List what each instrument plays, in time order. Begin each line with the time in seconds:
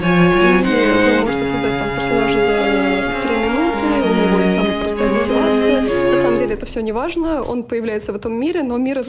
0.00 cello F3, viola F4, violin C#5 G#5
0.34 cello F#3
0.62 cello G#3, viola D#4, violin C5 F#5
1.25 cello C#3, viola C#4, violin G#4 F5
2.49 cello C#4
3.12 cello C4
3.41 cello A#3, violin A#4
3.73 cello G#3
3.99 cello F#3, violin D#5
4.66 cello G#3, violin G#4
4.97 viola C4, violin C#5
5.14 viola A#3
5.27 viola C4, violin D#5
5.87 cello C#3, viola F4, violin C#5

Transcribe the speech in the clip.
и вы можете создать там персонажа за три минуты, у него есть самая простая мотивация. На самом деле это все не важно, он появляется в этом мире, но мир от